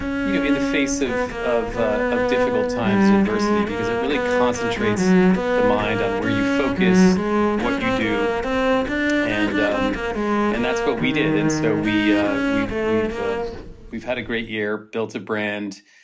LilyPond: \new Staff \with { instrumentName = "cello" } { \time 4/4 \tempo 4 = 142 cis'2~ cis'8 b8 ais4 | b2~ b8. g4 gis16~ | gis8. ais4 b4 ais8 gis8 fis16~ | fis8. b4 ais4 cis'4~ cis'16 |
fis4 gis4 cis'8 c'8 ais4 | c'4 d'4 dis'8 d'8 c'8 ais8 | gis4 ais4 dis2 | dis'4 cis'4 a4 ais4 | }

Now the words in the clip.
You know, in the face of of uh, of difficult times and adversity, because it really concentrates the mind on where you focus, what you do, and um, and that's what we did. And so we uh, we've we've uh, we've had a great year, built a brand,